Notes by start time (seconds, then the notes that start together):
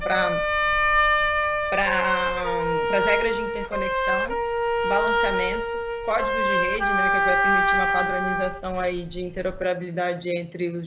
0.00 D5
1.84 C5
2.44 A#4
3.71 C5
4.28 A#4
6.17 C5
6.79 G4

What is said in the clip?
para para as regras de interconexão, balanceamento, códigos de rede, né, que vai permitir uma padronização aí de interoperabilidade entre os